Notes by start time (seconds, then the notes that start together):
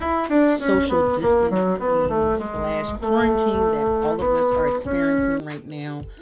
0.00 E4
0.29 D4
0.59 C#4
0.88 B3
1.22 A#3
1.50 F#3
1.79 B3
2.08 A3
2.38 G#3
3.01 A3
4.19 B3
4.84 C#4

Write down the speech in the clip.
social distancing slash quarantine that all of us are experiencing right now